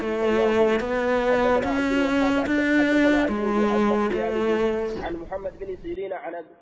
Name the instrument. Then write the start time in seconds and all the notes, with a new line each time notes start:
cello
0.00 A3
0.80 B3
1.63 C#4
2.46 D4
3.28 G#3
4.13 A3